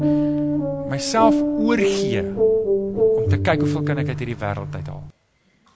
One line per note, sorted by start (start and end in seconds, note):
0.00 0.58 D4
0.58 1.17 C#4
1.19 1.76 D4
1.76 2.35 G3
2.36 2.64 A3
2.64 2.94 G3
2.96 3.24 A3
3.24 3.51 G2
3.51 4.10 D3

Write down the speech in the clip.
myself oorgee om te kyk hoeveel kan ek uit hierdie wêreld uithaal